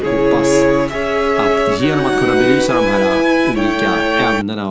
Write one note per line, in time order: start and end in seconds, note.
0.00 0.92 C#3
0.00 0.90 E4
0.00 0.88 G#4
0.00 0.89 C#5
0.89 1.79 C#4
0.89 1.78 G#4
0.89 2.24 C#5
0.89 1.77 E5
1.79 2.67 D#4
1.79 2.69 F#4
1.79 2.67 F#5
2.24 3.54 B4
2.67 3.55 E4
2.67 4.41 E4
2.67 3.56 G#5
3.54 4.41 A3
3.54 4.41 C#5
3.54 4.41 G5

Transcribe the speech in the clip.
vi hoppas att genom att kunna belysa de här olika ämnena